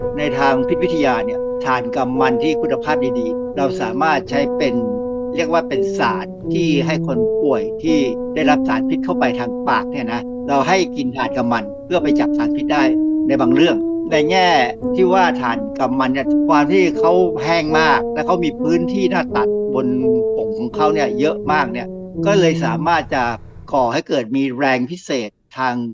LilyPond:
\new Staff \with { instrumentName = "tuba" } { \time 4/4 \tempo 4 = 84 b2. ais4 | b4 fis4 b2 | g8 fis8 e4 a4 b8. c'16~ | c'8. b2. cis'16~ |
cis'8. d'4 dis'4 e'4 a16~ | a8. b4 cis'4 d'4 a16~ | a8. ais4~ ais16 b4 gis4 | a4 gis4 fis4 e4 | }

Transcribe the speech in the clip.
ในทางพิษวิทยาเนี่ยถ่านกำมันที่คุณภาพดีๆ เราสามารถใช้เป็นเรียกว่าเป็นสารที่ให้คนป่วยที่ได้รับสารพิษเข้าไปทางปากเนี่ยนะเราให้กินถ่านกำมันเพื่อไปจับสารพิษได้ในบางเรื่องในแง่ที่ว่าถ่านกำมันเนี่ยความที่เขาแห้งมาก และเขามีพื้นที่หน้าตัดบนผงของเขาเนี่ยเยอะมากเนี่ยก็เลยสามารถจะก่อให้เกิดมีแรงพิเศษทาง